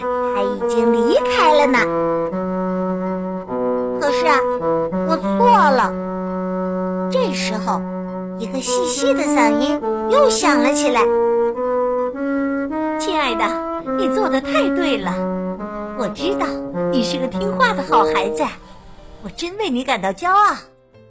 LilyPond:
\new Staff \with { instrumentName = "bassoon" } { \time 4/4 \tempo 4 = 104 b4 ais4 b4 e4 | fis2 b,4 b4 | e8 fis8 g4 fis2~ | fis2. b8 cis'8 |
d'4 a4 d'4 ais4 | b4 cis'4 dis'4 e'4 | c'4 cis'4 fis4 gis4 | cis4 f4 fis4 dis4 | }